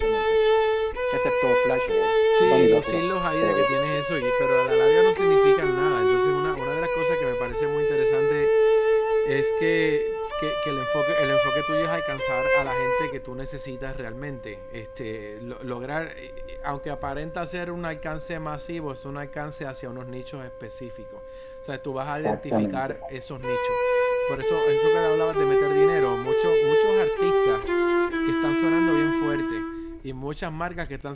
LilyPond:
\new Staff \with { instrumentName = "violin" } { \time 4/4 \tempo 4 = 64 a'4 b'4 a'4 cis''4~ | cis''8 b'8 a'8 g'8 fis'4 b'4 | a'2. d''4~ | d''4 c''8 b'8 c''2~ |
c''1~ | c''1~ | c''4 b'4 a'4 g'4 | a'4 g'8 f'8 e'2 | }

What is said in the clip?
realmente. Excepto flash. Sí, los hilos ahí de que tienes eso, y, pero a la larga no significan nada. Entonces, una, una de las cosas que me parece muy interesante es que que, el enfoque el enfoque tuyo es alcanzar a la gente que tú necesitas realmente. Este lograr aunque aparenta ser un alcance masivo es un alcance hacia unos nichos específicos. O sea tú vas a identificar esos nichos. Por eso eso que hablabas de meter dinero muchos muchos artistas que están sonando bien fuerte y muchas marcas que están